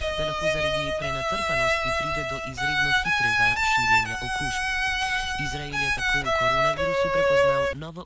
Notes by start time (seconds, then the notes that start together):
0.00 D#5
1.01 E5
2.57 F#5
3.05 G#5
3.56 A5
4.05 F#5
5.72 G#5
5.97 F#5
6.25 E5
6.76 C#5